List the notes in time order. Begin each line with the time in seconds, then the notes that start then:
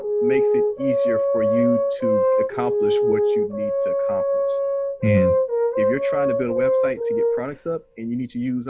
0.00 G#4
0.76 C#5
1.99 C5
2.50 G#4
3.50 C#5
5.00 C5
5.48 A#4
5.72 C5
5.94 C#5
6.46 C5
6.96 A#4